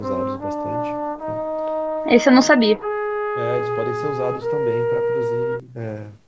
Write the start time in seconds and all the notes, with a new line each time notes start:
0.00 C4
0.39 D4
1.18 D#4
2.81 G#4
4.41 A#4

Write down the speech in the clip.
usados bastante. né? Esse eu não sabia. É, eles podem ser usados também para produzir é,